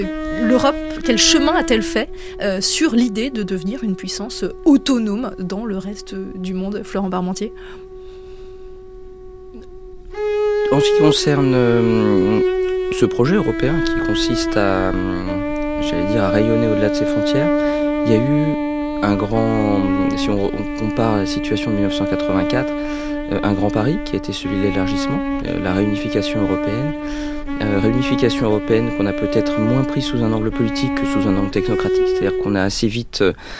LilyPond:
\new Staff \with { instrumentName = "viola" } { \time 4/4 \tempo 4 = 59 dis'4 e'4 fis'2~ | fis'1~ | fis'2 gis'4 fis'4~ | fis'4 e'2 d'4~ |
d'2. cis'4 | d'1 | cis'4 d'2 cis'4 | d'2 cis'4 fis'4 | }